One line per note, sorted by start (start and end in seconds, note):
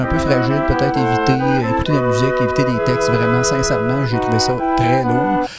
0.00 0.68 C4
0.00 1.37 E4
0.00 0.24 G4
0.00 0.12 D#5
0.13 0.24 E5
0.24 0.48 F#4
0.24 0.47 D#5
0.48 0.94 G4
0.48 0.70 E5
0.70 0.92 B3
0.70 1.38 F#5
0.92 1.37 A3
0.92 1.38 C5
1.37 1.61 B3
1.37 1.59 D#4
1.37 1.61 B4
1.37 1.61 G5
1.61 1.84 C4
1.61 1.85 E4
1.61 1.85 A4
1.61 1.83 A5
1.84 2.73 B3
1.84 2.74 F#4
1.84 5.47 B4
1.84 2.71 D#5
2.71 4.10 E3
2.71 4.09 G#4
2.71 4.08 E5
4.09 4.55 D#4
4.09 4.55 F#4
4.09 4.55 F#5
4.55 5.00 E4
4.55 5.01 E4
4.55 5.02 G5
5.01 5.47 B3
5.01 5.47 D4
5.01 5.47 F#5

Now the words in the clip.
un peu fragile, peut-être éviter, écouter la musique, éviter les textes. Vraiment, sincèrement, j'ai trouvé ça très lourd.